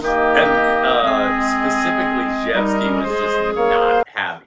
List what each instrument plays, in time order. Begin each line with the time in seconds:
0.00 bassoon D#3, clarinet A#3, oboe G4, flute D#5
1.01 bassoon G#3, clarinet C4, oboe G#4
2.53 bassoon G3, clarinet D#4, oboe A#4
2.81 clarinet C#4
3.02 bassoon G#3, clarinet G#4, oboe C5
3.55 bassoon A#3, oboe C#5, flute F5
3.79 oboe C5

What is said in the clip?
And uh, specifically, Rzewski was just not happy.